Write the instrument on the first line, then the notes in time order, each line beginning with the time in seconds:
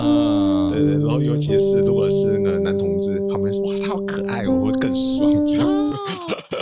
tuba
0.00 D4
0.72 D3
1.47 G3
4.45 C4
5.18 D4